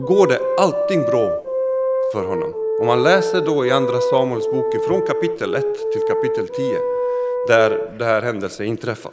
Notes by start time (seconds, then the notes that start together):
0.00 B4
0.36 C5
0.69 D5
1.44 C5
2.16 A#4
2.52 A4
3.60 B4
4.29 A4
5.41 G#4
5.77 A4
6.49 B4
7.54 A4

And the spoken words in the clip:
går det allting bra för honom. Om man läser då i Andra Samuelsboken från kapitel 1 till kapitel 10 där det här händelsen inträffar,